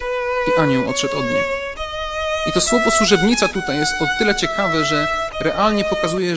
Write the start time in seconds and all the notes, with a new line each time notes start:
0.00 B4
0.87 C#5
1.76 D#5
2.66 E5
3.08 F#5
3.30 G#5
3.54 F#5
4.42 E5
5.32 D#5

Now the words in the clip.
I anioł odszedł od niej. I to słowo służebnica tutaj jest o tyle ciekawe, że realnie pokazuje,